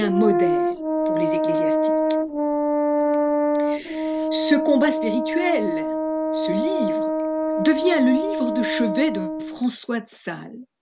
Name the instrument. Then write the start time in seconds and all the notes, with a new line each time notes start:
horn
0.00 F4
0.74 D#4
2.27 D4
3.85 D#4